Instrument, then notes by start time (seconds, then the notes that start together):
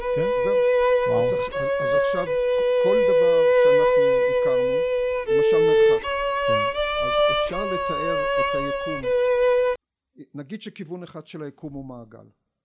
violin
0.00 B4
1.51 C#5
2.26 B4
5.25 A4
6.03 C#5
6.74 D5
7.52 C#5
9.02 B4